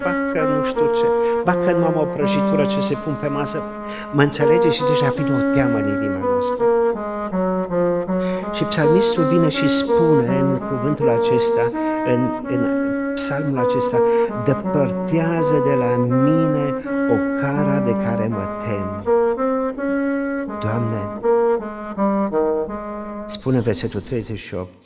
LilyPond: \new Staff \with { instrumentName = "bassoon" } { \time 4/4 \tempo 4 = 82 cis'8 c'8 ais4 f4 g4 | gis2 ais8 b8 cis'4~ | cis'8 b8 ais8 gis8 fis8 f8 fis8 gis8 | ais8 c'8 cis'8 ais8 fis8 gis8 ais4 |
dis'4 cis'4. b8 ais8 gis8 | fis4 b4 c'4 cis'4 | g4 gis4 ais8 c'8 cis'4 | gis4 ais8 gis8 g8 dis8 gis4 | }